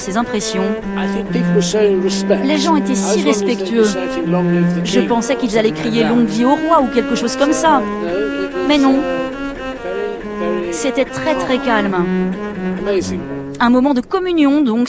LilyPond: \new Staff \with { instrumentName = "cello" } { \time 4/4 \tempo 4 = 141 c'8 b8 a4 g4 f4 | g1~ | g4 c'4 f4. g8 | ais4 dis2 dis'4 |
cis'4 c'4 gis4 cis'4 | c'8 ais8 c'4 cis'8 c'8 ais4 | gis4 ais4 c'4 cis'4 | fis4 gis8 fis8 gis8 fis,8 cis4 | }